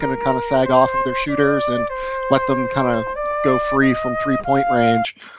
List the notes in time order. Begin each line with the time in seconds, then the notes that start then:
0.00 A#4
0.63 C5
1.28 D5
1.89 C5
3.15 D5
3.79 D#5
4.43 F5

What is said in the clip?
going to kind of sag off of their shooters and let them kind of go free from three point range.